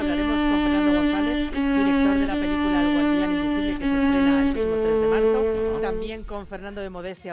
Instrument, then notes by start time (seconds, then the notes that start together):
viola
0.00 D4
1.53 C#4
2.30 D4
3.80 C#4
4.55 A3